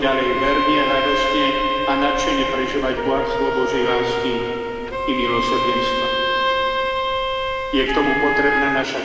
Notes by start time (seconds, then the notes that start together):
0.00 C5
2.96 A#4
4.91 C5
7.87 G#4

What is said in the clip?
ďalej verne, radostne a nadšene prežívať bohatstvo Božej lásky i milosrdenstva. Je k tomu potrebná naša